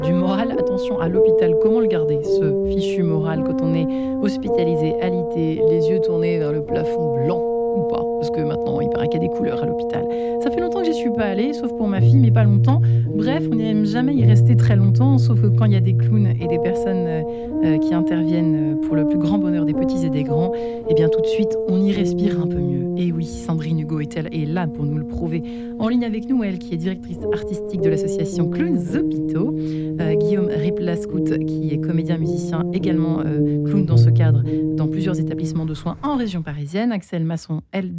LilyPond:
\new Staff \with { instrumentName = "tuba" } { \time 4/4 \tempo 4 = 54 c'8 b8 a4 g4 c'4 | ais4 a4 ais2~ | ais2~ ais8. ais,4 dis16~ | dis8. ais,2 ais4 dis'16~ |
dis'4 d'8. c'8 ais8 a4 f16~ | f8. ais2.~ ais16~ | ais8 gis8 g8 f8 dis4 gis4 | dis4 f8 dis8 d8 ais,8 dis4 | }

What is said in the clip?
Du moral, attention à l'hôpital, comment le garder, ce fichu moral, quand on est hospitalisé, alité, les yeux tournés vers le plafond blanc ou pas, parce que maintenant il paraît qu'il y a des couleurs à l'hôpital. Ça fait longtemps que j'y suis pas allée, sauf pour ma fille, mais pas longtemps. Bref, on n'aime jamais y rester très longtemps, sauf que quand il y a des clowns et des personnes euh, euh, qui interviennent euh, pour le plus grand bonheur des petits et des grands, eh bien tout de suite on y respire un peu mieux. Et oui, Sandrine Hugo est, est là pour nous le prouver. En ligne avec nous, elle qui est directrice artistique de l'association Clowns Hôpitaux, Guillaume Riplascout qui est comédien musicien, également clown dans ce cadre dans plusieurs établissements de soins en région parisienne, Axel Masson elle,